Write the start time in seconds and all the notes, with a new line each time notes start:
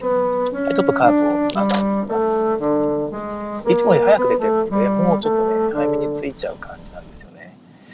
0.00 B3
0.51 C#4
1.02 D4
1.53 G3
2.08 A3
2.58 D3
3.10 G#3
3.64 A#3
4.15 B3
4.38 A3
4.70 G3
5.22 A3
5.71 D3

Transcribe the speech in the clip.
はい、ちょっとカーブを曲がります。いつもより早く出てるので、もうちょっとね、早めについちゃう感じなんですよね。